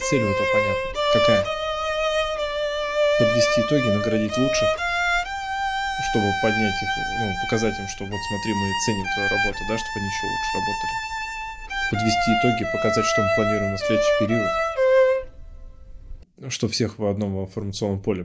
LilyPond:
\new Staff \with { instrumentName = "violin" } { \time 4/4 \tempo 4 = 126 c''2 d''4 dis''4~ | dis''4 d''2.~ | d''4 dis''4 f''4 g''4~ | g''1~ |
g''4 ais''2 g''4 | a''1~ | a''8 g''8 f''4. e''4.~ | e''4 d''4 e''4 c''4 | }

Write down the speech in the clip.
Цель у этого понятна. Какая? Подвести итоги, наградить лучших, чтобы поднять их, ну, показать им, что вот смотри, мы ценим твою работу, да, чтобы они еще лучше работали. Подвести итоги, показать, что мы планируем на следующий период. Что всех в одном информационном поле.